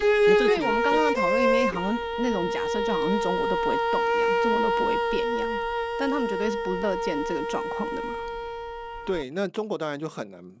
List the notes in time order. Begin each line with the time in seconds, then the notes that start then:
0.00 G#4
0.61 A#4
1.15 C5
1.74 A#4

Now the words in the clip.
那这个对我们刚刚的讨论里面，好像那种假设就好像是中国都不会动一样，中国都不会变一样，但他们绝对是不乐见这个状况的嘛。对，那中国当然就很难